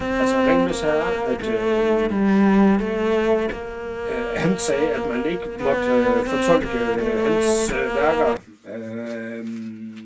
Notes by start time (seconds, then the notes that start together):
0.00 C4
0.69 A#3
1.41 A3
2.09 G3
2.79 A3
3.51 A#3
5.59 B3
6.26 C4
6.64 A#3
6.99 A3
7.71 A#3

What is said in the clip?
altså Ringenes Herre, at øh, øh, han sagde, at man ikke måtte øh, fortolke øh, hans øh, værker, øh,